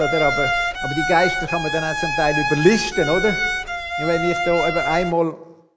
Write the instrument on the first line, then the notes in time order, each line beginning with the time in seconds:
violin
0.00 F5
0.74 F#5
1.47 G#5
2.91 F#5
3.67 F5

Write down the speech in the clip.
oder? Aber, aber die Geister kann man dann auch zum Teil überlisten, oder? Ja, wenn ich da eben einmal,